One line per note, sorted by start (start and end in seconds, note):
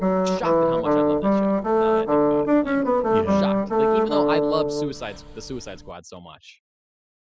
0.00 0.41 F#3
0.42 0.82 E3
0.83 1.21 D3
1.21 1.62 G3
1.63 2.04 A3
2.06 2.45 D3
2.45 2.64 D4
2.64 2.84 C#4
2.84 3.02 B3
3.02 3.23 A3
3.25 3.66 G3
3.69 4.07 A3
4.07 4.89 D3